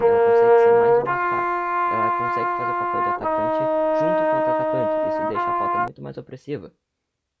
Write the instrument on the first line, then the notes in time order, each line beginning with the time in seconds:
trombone
0.00 A#3
1.06 F4
3.22 D#4
5.34 F4